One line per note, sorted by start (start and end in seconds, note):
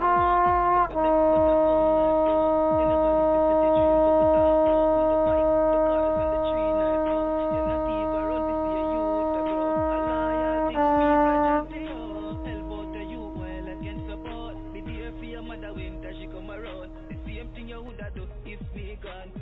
0.00 0.90 F4
0.90 10.74 D#4
10.74 11.63 D4
11.63 17.89 D#4